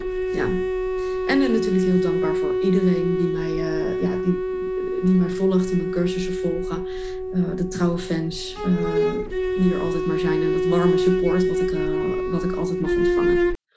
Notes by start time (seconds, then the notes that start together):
0.00 F#4
8.55 G#4
9.30 F#4
12.84 F4